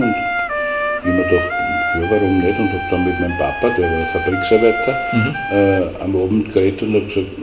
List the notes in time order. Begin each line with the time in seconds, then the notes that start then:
0.00 F5
0.49 D5
1.02 D#5
1.49 F5
2.01 G5
3.28 G#5
3.81 G5
4.31 F5
5.33 G5